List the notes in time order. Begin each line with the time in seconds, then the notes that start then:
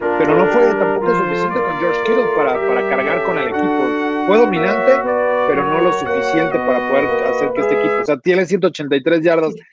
0.00 A#3 D4 F4 A#4
0.26 A3
0.48 G3 G4
0.72 A#4
1.01 F3 F4 C5
1.27 A4
1.50 A#3 A#4 D5
2.02 A3
2.53 G3 G4 E5
3.01 C#4 A4
3.51 D4 F#4 F#5
4.28 B4
4.54 A#3 C#5 E5
5.02 B3 B4 D5
5.55 F#3 A#4 C#5
6.03 A#3 C#5 F#5
6.51 B3 B4 D#5
7.07 A#3
7.55 G#3 G#4 E5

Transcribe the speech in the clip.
pero no fue tampoco suficiente con George Kittle para, para cargar con el equipo. Fue dominante, pero no lo suficiente para poder hacer que este equipo, o sea, tiene 183 yardas,